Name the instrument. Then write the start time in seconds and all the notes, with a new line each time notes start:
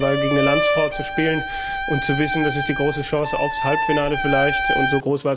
violin
0.00 D5
0.91 G5
3.23 A5
4.12 G5